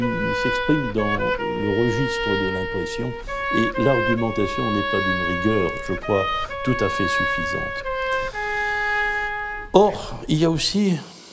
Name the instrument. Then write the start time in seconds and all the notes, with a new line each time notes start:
oboe
0.00 B4
0.97 C#5
1.18 B4
1.37 A#4
3.27 C#5
3.73 C5
4.16 C#5
6.01 D#5
6.48 C#5
7.84 C5
8.33 G#4